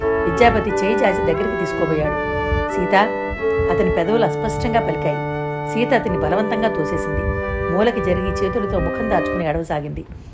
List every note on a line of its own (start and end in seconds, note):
0.00 0.67 A3
0.00 0.67 C#4
0.00 0.32 E4
0.00 0.67 A4
0.33 0.67 F#4
0.67 1.35 G3
0.67 1.32 D4
0.67 2.03 G4
0.67 1.34 B4
1.32 1.68 F#3
1.32 1.99 E4
1.32 2.01 C#5
1.68 2.01 E3
2.01 2.68 F#3
2.01 3.37 D4
2.01 2.71 A4
2.01 2.69 D5
2.68 3.36 G3
2.68 3.37 B4
2.68 4.03 E5
3.37 4.04 A3
3.37 4.04 C#4
3.37 6.05 A4
4.04 6.07 D3
4.04 7.41 D4
4.04 6.06 F#5
6.05 8.76 G3
6.05 8.75 B4
6.05 8.75 D5
7.41 9.43 G4
8.75 9.09 C4
8.75 9.43 C5
8.75 9.43 D#5
9.09 9.43 D4